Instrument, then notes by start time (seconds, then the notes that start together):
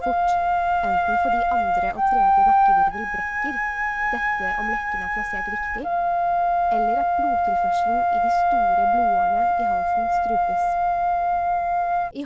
flute
0.00 F5
1.96 G5
2.89 G#5
5.82 F5